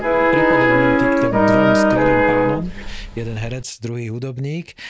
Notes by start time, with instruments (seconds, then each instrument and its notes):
0.00 bassoon E4, clarinet E4, oboe G#4, flute B4
0.34 bassoon D#4
0.68 bassoon C#4
1.01 flute C#5
1.31 bassoon G3, clarinet D#4, oboe A#4, flute D#5
1.96 bassoon G#3, oboe G#4, flute B4